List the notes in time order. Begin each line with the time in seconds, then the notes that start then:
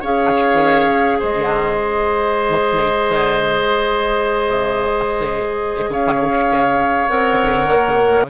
0.00 C#4 G#4 C#5 F5
1.19 G#3 C5 D#5
5.88 C#4 C#5 F5
7.08 C4 A#4 F#5
7.69 A#3